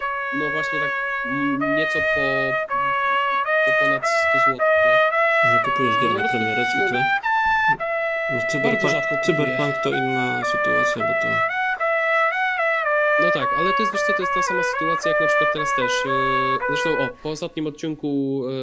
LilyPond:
\new Staff \with { instrumentName = "trumpet" } { \time 4/4 \tempo 4 = 112 cis''2. dis''4~ | dis''4 cis''4. dis''4 e''8~ | e''8 dis''4 e''4 cis''4 fis''8~ | fis''4 g''8 a''4 e''4.~ |
e''2~ e''8 fis''4 d''8~ | d''8 e''4 fis''8 e''4 fis''8 e''8 | d''4 cis''4 d''8 cis''8 b'8 cis''8 | d''4 cis''8 b'8 cis''4 b'4 | }